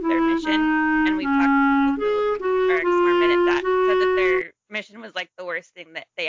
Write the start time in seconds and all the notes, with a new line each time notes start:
0.00 E4
0.41 D#4
1.20 C#4
1.97 G#4
2.39 F#4
2.81 F4
3.61 F#4